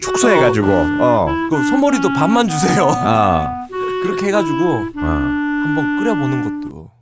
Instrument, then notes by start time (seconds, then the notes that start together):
clarinet
0.02 F#4
0.58 D4
1.24 E4
1.50 D4
1.82 C#4
2.45 B3
3.69 F#4
4.29 E4
4.93 D4